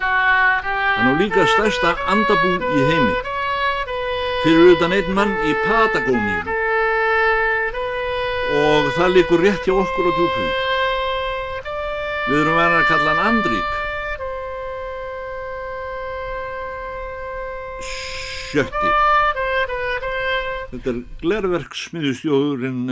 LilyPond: \new Staff \with { instrumentName = "oboe" } { \time 4/4 \tempo 4 = 93 fis'4 g'4 a'8 b'8 cis''4 | b'4 cis''4 b'2 | a'4. gis'8 a'2 | b'2. c''4~ |
c''2 d''2~ | d''2 c''2~ | c''1~ | c''4 d''4 c''8 b'8 c''4 | }